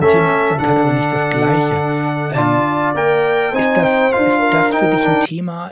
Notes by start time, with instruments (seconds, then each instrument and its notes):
0.00 tuba A3, trombone C#4, horn A4, trumpet E5
0.58 tuba D3, trombone D4, trumpet F#5
2.33 tuba D4, trombone F4, horn D5, trumpet A5
2.94 tuba A#3, trombone A#4, trumpet G5
3.52 tuba C4, trombone D#4, horn C5, trumpet G#5
3.84 trumpet G5
4.12 tuba D4, trombone F4, trumpet F5
4.39 horn A#4
4.70 trombone D#4, tuba D#4, trumpet G5
5.03 trombone D4